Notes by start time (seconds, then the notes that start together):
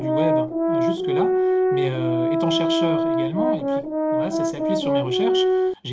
0.00 D#4
0.50 E4
0.96 F#4
1.92 E4
3.33 D#4
3.58 C#4
3.83 D#4
4.29 E4
4.57 D#4
4.80 C#4
5.04 F#4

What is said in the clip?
du web euh, jusque-là, mais étant chercheur également, et puis voilà, ça s'est appuyé sur mes recherches, j'ai